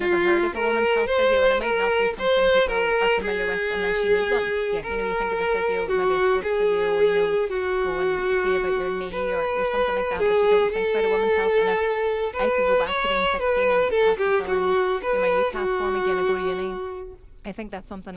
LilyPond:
\new Staff \with { instrumentName = "violin" } { \time 4/4 \tempo 4 = 112 f'4 ais'4 c''4 ais'4 | c''4 ais'4 gis'2~ | gis'4 ais'2 fis'4 | gis'2 fis'2~ |
fis'4 b'2 gis'4 | a'2. b'4 | cis''4 b'4 a'8 g'8 fis'4 | b'4 fis'2. | }